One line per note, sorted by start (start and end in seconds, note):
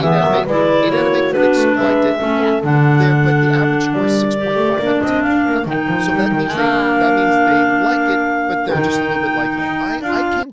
0.00 0.22 E3
0.00 0.46 B3
0.00 0.22 G#4
0.00 0.45 E5
0.22 0.46 F#3
0.22 0.43 A#4
0.44 0.89 G#3
0.44 1.32 E4
0.44 0.88 B4
0.44 0.90 D5
0.89 1.33 A#3
0.89 1.76 F#4
0.89 1.32 C#5
1.32 1.55 B3
1.32 2.18 D4
1.32 1.75 B4
1.55 1.77 A3
1.75 2.20 G#3
1.75 2.17 B4
1.75 2.62 E5
2.17 2.63 A3
2.17 2.62 C#4
2.17 3.91 A4
2.62 3.94 D3
2.62 4.36 D4
2.62 3.93 F#5
3.91 4.55 G3
3.91 10.43 A#4
3.91 5.01 D5
4.37 4.80 G4
4.55 4.77 A3
4.79 5.00 A#3
4.79 5.65 D4
5.01 5.25 C4
5.01 5.21 D#5
5.21 5.46 D4
5.21 5.65 F5
5.46 5.65 A#3
5.65 5.87 D#3
5.65 6.52 D#4
5.65 6.56 G5
5.87 6.09 F3
6.13 6.31 G3
6.31 6.52 D#3
6.52 8.69 A#3
6.52 8.71 D4
6.52 8.69 F5
8.69 9.58 D#3
8.69 10.02 D#4
8.69 10.00 G5
9.58 10.00 D#4
10.00 10.43 D4
10.00 10.43 F4
10.00 10.43 F5